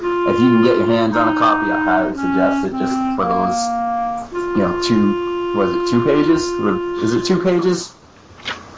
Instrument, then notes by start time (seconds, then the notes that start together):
clarinet
0.00 F4
1.08 D#4
2.13 C#4
2.68 C4
3.19 A#3
4.31 F4